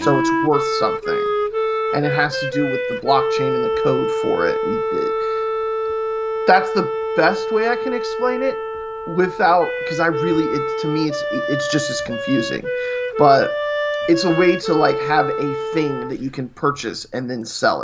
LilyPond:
\new Staff \with { instrumentName = "clarinet" } { \time 4/4 \tempo 4 = 119 e'4 a'4 gis'4 a'4 | b'8 c''8 b'4 a'2~ | a'1~ | a'1~ |
a'2. b'4 | a'2 d''2 | cis''4 b'4 a'8 d''4. | cis''4 a'2. | }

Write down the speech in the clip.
So it's worth something, and it has to do with the blockchain and the code for it. That's the best way I can explain it without because I really it to me it's it's just as confusing, but it's a way to like have a thing that you can purchase and then sell